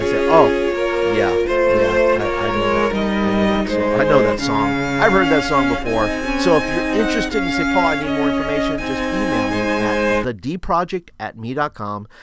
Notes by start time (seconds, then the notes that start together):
0.00 C#4 F4 G#4 C#5
0.71 A#3 A#4
1.46 A3 C5
2.20 A#3 A#4 C#5
2.54 G#3
2.91 G3 D#4 D#5
3.65 G#3 G#4 C5
4.38 C#3 C#4 F5
5.12 C#4
5.82 C4 D#4 G#5
6.24 C#4
6.58 D#4
6.98 F#5
7.30 C#4 F5
8.06 D#5
8.77 C4 D#4 G#5
9.51 G#3 C5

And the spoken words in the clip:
I say oh yeah yeah, I, I know that one. I know that song. I know that song. I've heard that song before. So if you're interested and you say, Paul, I need more information, just email me at thedproject at me.com